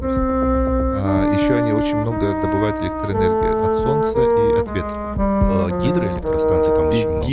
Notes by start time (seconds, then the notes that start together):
0.00 C4
1.03 D4
2.09 D#4
3.12 A3
4.12 A#3
4.65 G#3
5.16 G3
5.67 F3
6.22 D#3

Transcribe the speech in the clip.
не вся. А, еще они очень много добывают электроэнергии от солнца и от ветра. А, гидроэлектростанции там очень и много.